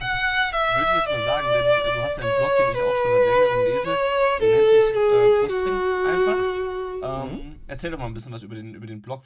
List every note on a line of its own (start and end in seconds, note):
0.00 0.52 F#5
0.52 1.06 E5
1.06 2.17 D5
2.21 2.74 C#5
2.74 3.84 B4
3.84 4.39 C#5
4.39 4.93 A4
4.93 5.49 G#4
5.49 7.15 F#4